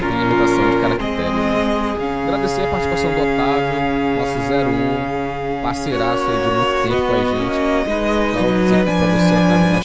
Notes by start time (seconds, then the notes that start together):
0.00 A#2 C#4 F4 A#4
0.98 G#3 C4 G#4 D#5
1.97 C#3 C#4 F5
5.90 A#3 F#4 C#5
6.87 B3 D#5
7.36 A#3 C#4
7.86 G#3 D#4 B4
8.39 F#3
8.84 F3 D4 G#5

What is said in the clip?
tem limitação de caracteres aí. Agradecer a participação do Otávio, nosso 01, parceiraço aí de muito tempo com a gente. Só dizer aqui pra você, Otávio, nós